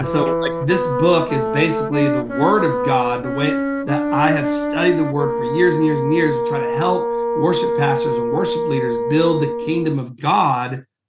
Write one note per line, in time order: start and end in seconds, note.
0.01 0.65 E3
0.67 1.28 B3
1.28 1.91 A3
1.91 2.23 D4
2.28 2.56 C#4
2.56 3.20 B3
3.21 3.86 C#4
3.86 5.15 D4
5.16 9.96 A#3